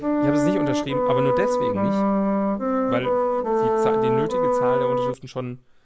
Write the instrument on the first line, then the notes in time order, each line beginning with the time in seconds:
bassoon
0.00 D4
0.88 B3
1.74 G3
2.58 C4
3.02 B3
3.43 A3
4.28 B3